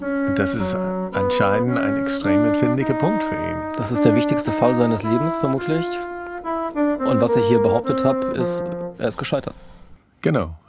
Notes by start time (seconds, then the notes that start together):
0.00 C#4
0.58 F#3
1.11 B3
1.65 C#4
2.21 D4
2.79 D#4
3.92 D4
4.44 D#4
5.03 E4
5.57 F4
6.43 E4
6.74 D4
6.98 C4
7.26 A#3
7.83 C4
8.36 F3